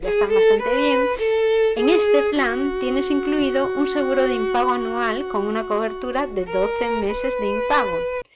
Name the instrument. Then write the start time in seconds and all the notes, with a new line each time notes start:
violin
0.04 G#4
0.29 A4
0.58 B4
1.18 A4
1.76 G#4
2.36 F#4
6.45 A#4
7.08 B4